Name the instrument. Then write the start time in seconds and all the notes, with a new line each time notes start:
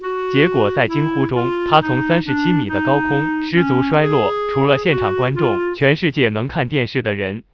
clarinet
0.00 F#4
0.86 E4
1.33 F4
1.79 D#4
2.24 D4
2.66 D#4
3.52 C#4
3.98 G#4
4.88 F#4
5.33 F4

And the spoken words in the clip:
结果在惊呼中，他从三十七米的高空失足摔落。除了现场观众，全世界能看电视的人。